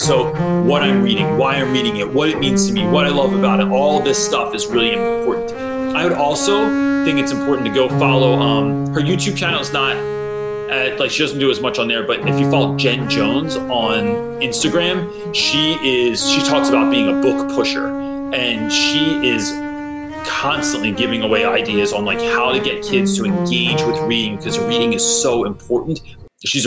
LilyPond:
\new Staff \with { instrumentName = "double bass" } { \time 4/4 \tempo 4 = 76 dis8 f8 g8 dis8 gis4 g8 f8 | g4 gis4 ais4 c'4 | cis'2 cis2 | gis2.~ gis8 cis8~ |
cis8 cis'8 c'8 ais4 gis4 dis'8~ | dis'8 cis'2. d'8~ | d'4. dis'8 d'8 c'8 ais8 gis8 | ais8 gis8 g8 f8 dis4 ais4 | }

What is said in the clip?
so what I'm reading, why I'm reading it, what it means to me, what I love about it. All this stuff is really important. I would also think it's important to go follow um, her YouTube channel is not at, like she doesn't do as much on there, but if you follow Jen Jones on Instagram, she is she talks about being a book pusher and she is constantly giving away ideas on like how to get kids to engage with reading because reading is so important. She's